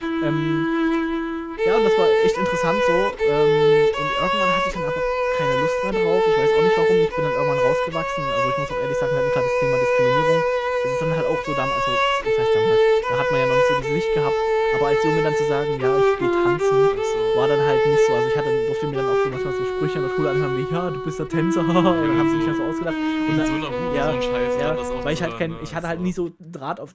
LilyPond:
\new Staff \with { instrumentName = "violin" } { \time 4/4 \tempo 4 = 76 e'2 a'4 b'4 | a'4 cis''4 b'4. a'8~ | a'4 b'4 cis''4 b'4~ | b'2~ b'8 cis''4 a'8~ |
a'8 b'4 a'2~ a'8 | g'8 f'8 g'8 a'2~ a'8 | g'8 fis'2~ fis'8 e'4~ | e'4 dis'4 b2 | }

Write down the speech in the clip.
Ähm, ja, und das war echt interessant so. Ähm, und irgendwann hatte ich dann aber keine Lust mehr drauf. Ich weiß auch nicht warum. Ich bin dann irgendwann rausgewachsen. Also ich muss auch ehrlich sagen, wir hatten gerade das Thema Diskriminierung. Es ist dann halt auch so damals, also was heißt damals? Da hat man ja noch nicht so diese Sicht gehabt. Aber als Junge dann zu sagen, ja, ich gehe tanzen, so. war dann halt nicht so. Also ich hatte, durfte mir dann auch so manchmal so Sprüche in der Schule anhören wie, ja, du bist der Tänzer. und dann haben sie so mich dann so ausgelacht. Und da, so einer Hure, ja, so ein Scheiß. ja, das weil ich halt kein, ne, ich hatte halt so- nie so Draht auf,